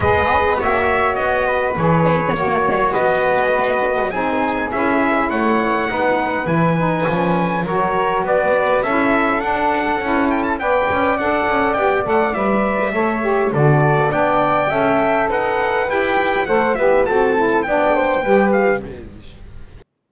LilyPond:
<<
  \new Staff \with { instrumentName = "trumpet" } { \time 4/4 \tempo 4 = 102 dis''4 e''4 dis''4 cis''4~ | cis''4 dis''2 gis''4 | e''4 fis''2 gis''4~ | gis''4 cis''4 d''4 e''4 |
fis''4. g''16 a''16 g''4 fis''4 | g''8 fis''8 e''2 d''4 | g''2 fis''4 g''4 | fis''8 e''8 a''4 g''4. f''8 | }
  \new Staff \with { instrumentName = "flute" } { \time 4/4 b'4 cis''4. b'4. | cis''4 b'2 gis'4~ | gis'4 cis''4 b'2~ | b'4 ais'4 b'4 a'4~ |
a'2 d''2~ | d''2 cis''4 a'4 | d''4 e''4 b'2 | c''8 b'8 a'4 d''8 c''8 b'4 | }
  \new Staff \with { instrumentName = "saxophone" } { \time 4/4 gis'4 fis'2 gis'4 | fis'2. dis'4 | e'2 dis'4 e'8 dis'8 | cis'4 fis'2 e'4 |
d'4 e'4 b'4 a'4 | g'8 a'8 b'4 a'8 g'8 fis'4 | d'4 a'2 g'4 | a'8 g'8 fis'8 e'8 d'4 g'4 | }
  \new Staff \with { instrumentName = "double bass" } { \time 4/4 gis4 ais4 b4 e4 | ais4 b2 c'4 | cis'4 a4 b4 e4 | f4 fis4 b4 cis'4 |
d'4 cis'4 b8 cis'8 d'8 cis'8 | b8 a8 g4 a4 d4 | b4 cis'4 dis'4 e'4 | a8 b8 c'4 b4 g4 | }
>>